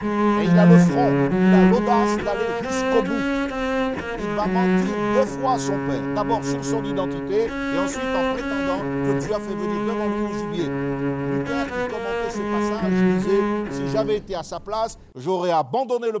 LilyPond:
\new Staff \with { instrumentName = "cello" } { \time 4/4 \tempo 4 = 136 gis4 f4 cis4 fis4 | gis4 ais4 c'4 cis'4 | c'4 ais8 gis8 fis4 gis4 | cis1~ |
cis4 cis'4 c'4 cis'4 | cis4 gis2. | cis2 cis'8 b8 ais4 | gis4 fis4 gis4 cis4 | }